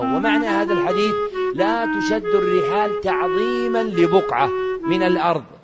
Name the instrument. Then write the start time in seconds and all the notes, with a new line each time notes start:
clarinet
0.00 C4
0.21 D4
0.44 E4
0.66 F4
0.87 G#4
1.31 F#4
1.54 E4
1.77 D#4
2.20 G#4
3.03 F#4
3.89 G#4
4.36 F#4
4.79 E4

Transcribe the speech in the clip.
ومعنى هذا الحديث لا تشد الرحال تعظيما لبقعة من الأرض